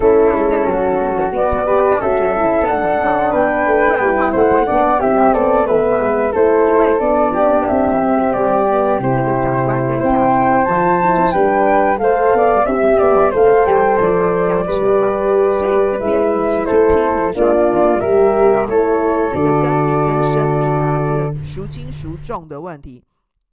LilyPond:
<<
  \new Staff \with { instrumentName = "flute" } { \time 4/4 \tempo 4 = 90 a'2 d''4 e''4 | fis''4 g''4. fis''4 e''8 | d''8 e''4 c''4 d''4 e''8~ | e''8 d''4 c''4. g''4 |
a''4 g''4 f''4 e''4 | f''8 g''8 d''2. | e''4 c''4 d''4 e''4 | cis''4 d''2. | }
  \new Staff \with { instrumentName = "flute" } { \time 4/4 e'4 fis'4. b'8 a'4~ | a'4 b'4. c''8 d''8 g'8 | a'8 b'4 a'4. g'4~ | g'2. c''4~ |
c''4 b'4 c''8 d''8 e''8 d''8 | c''2 b'2~ | b'4 a'4 f'4 ais'4 | a'1 | }
  \new Staff \with { instrumentName = "horn" } { \time 4/4 cis'2 b8 g'8 fis'8 e'8 | d'2 e'4 d'8 c'8~ | c'8 b4 e'4 d'4. | c'4 b8 e'2~ e'8 |
f'8 e'8 d'4 a'4 g'4 | a'2 g'2 | e'2 d'4 g'4 | e'4 fis'2. | }
  \new Staff \with { instrumentName = "tuba" } { \time 4/4 a8 gis8 fis4 b4 cis'4 | d'8 cis'8 b8 a8 g8 a8 b8 c'8 | b8 a8 gis8 a4 b4 c'8~ | c'8 g4 c4. c'4 |
f4 g4 a8 b8 c'8 b8 | a8 g8 f4 g2 | gis4 a4 ais4 g4 | a4 d2. | }
>>